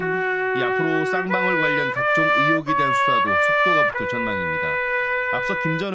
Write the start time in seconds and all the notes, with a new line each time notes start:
0.00 F#4
1.29 B4
1.95 D5
2.66 C#5
3.26 D5
3.94 B4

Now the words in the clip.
음. 이 앞으로 쌍방울 관련 각종 의혹에 대한 수사도 속도가 붙을 전망입니다. 앞서 김전